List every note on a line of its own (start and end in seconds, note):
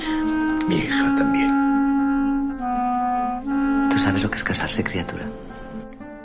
0.00 0.85 D#4
0.85 2.56 C#4
2.56 3.42 B3
3.42 4.27 C#4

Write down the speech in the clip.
Mi hija también. ¿Tú sabes lo que es casarse, criatura?